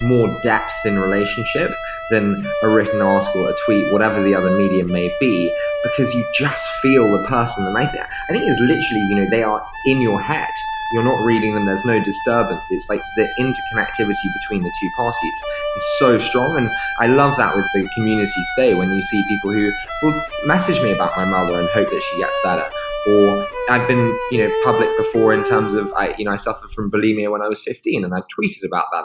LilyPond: \new Staff \with { instrumentName = "violin" } { \time 4/4 \tempo 4 = 74 e''2. d''8 cis''8 | d''4 cis''4 d''2 | e''4 fis''4 g''2 | a''1 |
g''2 a''4 d''4 | g''4 a''8 g''8 fis''4 g''4 | fis''8 e''8 d''4 e''8 d''8 cis''4 | d''4 b'4 a'4 g'4 | }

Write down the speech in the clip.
more depth in relationship than a written article, a tweet, whatever the other medium may be, because you just feel the person. And I think I think it's literally, you know, they are in your head. You're not reading them. There's no disturbance. It's like the interconnectivity between the two parties is so strong. And I love that with the community today when you see people who will message me about my mother and hope that she gets better. Or I've been, you know, public before in terms of I, you know, I suffered from bulimia when I was 15 and I've tweeted about that.